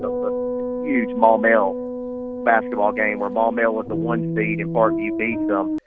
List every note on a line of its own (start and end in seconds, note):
0.00 3.87 B3
3.88 4.82 E3
4.82 5.30 E4
5.31 5.78 D#4